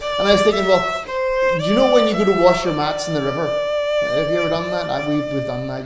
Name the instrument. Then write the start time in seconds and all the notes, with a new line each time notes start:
violin
0.01 D5
0.51 E5
1.07 C5
1.59 D5
2.13 E5
2.64 D5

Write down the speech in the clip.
And I was thinking, well, you know when you go to wash your mats in the river? Have you ever done that? I, we've, we've done that.